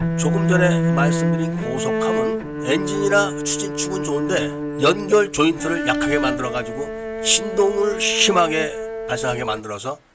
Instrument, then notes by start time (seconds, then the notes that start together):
cello
0.00 E3
1.60 A3
2.43 D3
5.59 D4
6.41 A3